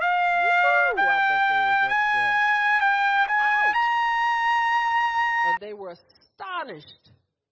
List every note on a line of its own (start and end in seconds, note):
0.00 0.92 F5
0.96 1.88 G5
1.88 2.80 G#5
2.80 3.26 G5
3.27 3.73 G#5
3.73 5.57 A#5